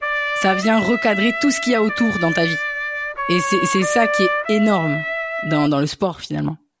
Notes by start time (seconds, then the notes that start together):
0.01 D5
0.62 E5
1.88 D5
3.16 C#5
3.81 D5
4.44 E5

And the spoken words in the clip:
ça vient recadrer tout ce qu'il y a autour dans ta vie. Et c'est ça qui est énorme dans, dans le sport finalement.